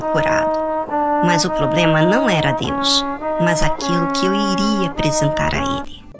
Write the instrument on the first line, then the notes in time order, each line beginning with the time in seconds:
trombone
0.00 D#4
0.90 D4
1.46 D#4
2.66 C#4
3.20 D#4
3.80 C#4
4.95 D#4
5.56 C#4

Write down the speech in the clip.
curado. Mas o problema não era Deus, mas aquilo que eu iria apresentar a ele.